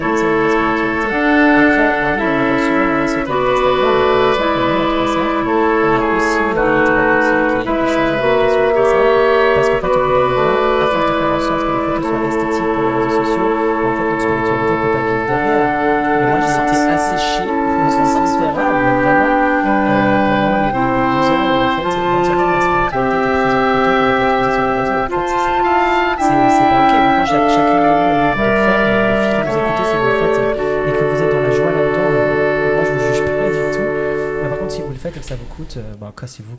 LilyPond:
<<
  \new Staff \with { instrumentName = "flute" } { \time 4/4 \tempo 4 = 55 cis''4 fis''4 e''4 d''4~ | d''4 cis''4 b'4 e''4~ | e''4 d''2 cis''4~ | cis''2 fis''2 |
a''4 g''2. | a''4 g''2 a''4 | g''4 f''4 e''4. d''8~ | d''1 | }
  \new Staff \with { instrumentName = "oboe" } { \time 4/4 a'2. b'4~ | b'4 a'8 gis'8 fis'4 b'4 | cis''4 b'2 a'4~ | a'1~ |
a'4 g'4 b'4 c''4~ | c''8 d''8 e''2 c''8 f''8 | e''4. d''4. cis''4 | a'1 | }
  \new Staff \with { instrumentName = "clarinet" } { \time 4/4 e'4 d'4 e'4 fis'4 | e'2 dis'4 e'8 fis'8 | g'4 fis'4 e'2~ | e'2 d'2 |
e'4 d'2 e'4 | f'4 g'2 f'4 | e'4 a'4 ais'4 a'8 g'8 | fis'1 | }
  \new Staff \with { instrumentName = "bassoon" } { \time 4/4 a4 d'4 cis'4 b8 a8 | gis4 a2 gis8 ais8~ | ais4 b8 a8 gis4 a4~ | a4 a,4 d4 d'4 |
cis'4 b4 g4 c'4 | f4 c'2 f'8 e'8 | d'8 cis'8 d'4 g4 a4 | d1 | }
>>